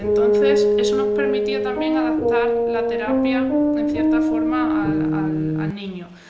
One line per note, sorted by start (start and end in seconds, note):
0.01 1.75 G#3
1.75 2.19 D#4
2.20 3.06 A#3
3.06 3.49 C4
3.49 3.93 D4
3.94 4.82 D#4
4.84 5.71 D#3